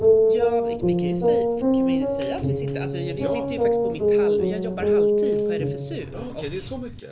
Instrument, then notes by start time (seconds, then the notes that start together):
tuba
0.00 A3
0.39 A#3
0.82 F3
1.21 A#3
1.61 C4
1.99 C#4
2.42 C#3
3.19 C#4
3.57 A#3
3.99 G#3
4.39 F#3
4.80 G#3
5.59 C#3